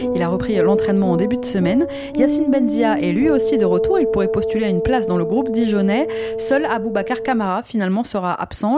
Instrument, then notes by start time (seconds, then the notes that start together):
tuba
0.00 B3
0.52 A3
1.03 B3
1.60 C#4
2.12 D4
3.20 A3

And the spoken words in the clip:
Il a repris l'entraînement en début de semaine. Yacine Benzia est lui aussi de retour. Il pourrait postuler à une place dans le groupe dijonnais. Seul Aboubacar Kamara finalement sera absent.